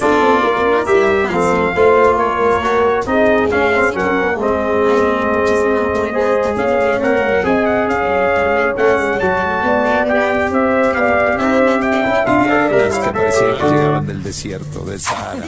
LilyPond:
<<
  \new Staff \with { instrumentName = "trumpet" } { \time 4/4 \tempo 4 = 137 d''2 e''4 f''4~ | f''4 cis''2 dis''4 | f''4 fis''4 dis''2~ | dis''2. f''4 |
fis''4 gis''8 fis''8 f''2 | fis''4 a''2 g''4 | e''4 f''4 e''4 g''4 | f''4 e''8 f''16 g''16 e''4 d''4 | }
  \new Staff \with { instrumentName = "horn" } { \time 4/4 a'4 ais'2 a'4 | c''4 ais'2 gis'4~ | gis'4 ais'4 gis'2~ | gis'2 c''4 cis''4~ |
cis''4 dis''4 cis''2~ | cis''2 d''2 | c''4 d''4 c''4 e''4~ | e''8 d''4 cis''16 b'16 cis''4 a'4 | }
  \new Staff \with { instrumentName = "trombone" } { \time 4/4 f'2 g'4 c'4 | f'2 fis'4 dis'4 | cis'8 c'8 cis'4 c'2~ | c'2 gis'2 |
ais'4 gis'2. | cis'4 fis'2 g'4~ | g'2.~ g'8 e'8 | f'8 a'8 ais'8 e'8 a'8 g'8 fis'4 | }
  \new Staff \with { instrumentName = "tuba" } { \time 4/4 d'8 c'8 ais4 g4 f4 | a4 ais2 c'4 | cis'4 fis4 gis2~ | gis2. cis'4 |
c'8 ais8 c'4 cis'2 | a8 gis8 fis4 b2 | c'4 b4 c'4. cis'8 | d'4 g4 a4 d4 | }
>>